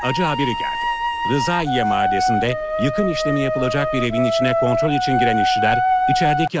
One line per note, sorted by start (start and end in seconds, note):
0.00 1.62 A#5
1.64 2.45 F#5
2.45 4.07 D#5
4.09 4.87 E5
4.87 6.48 F#5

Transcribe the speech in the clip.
acı haberi geldi. Rızaiye mahallesinde yıkım işlemi yapılacak bir evin içine kontrol için giren işçiler içerideki